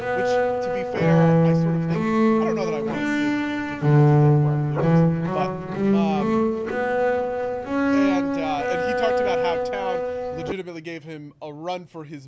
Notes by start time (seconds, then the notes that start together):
0.00 B3
0.99 E3
1.94 A3
2.93 D4
3.81 D3
4.81 E3
5.26 F#3
5.74 G3
6.20 A3
6.70 B3
7.65 C#4
8.58 B3